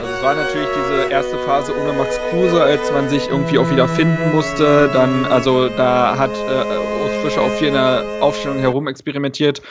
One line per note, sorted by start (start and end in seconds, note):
0.00 1.09 A#3
0.00 1.62 F#4
0.00 1.10 C#5
0.00 0.56 F#5
0.56 1.10 E5
1.10 3.28 B3
1.10 4.37 B4
1.10 3.29 D#5
1.62 2.16 G#4
2.19 3.28 A4
3.28 4.38 E3
3.28 8.73 G#4
3.28 5.47 E5
4.37 5.47 C#3
4.37 5.47 C#5
5.47 8.73 G#3
5.47 8.73 C5
5.47 8.73 D#5